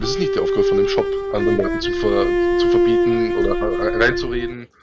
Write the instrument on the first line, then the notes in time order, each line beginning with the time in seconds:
viola
0.01 G4
1.37 F4
1.60 E4
1.83 F4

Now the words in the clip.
Das ist nicht die Aufgabe von dem Shop, anderen Leuten zu, ver, zu verbieten oder reinzureden,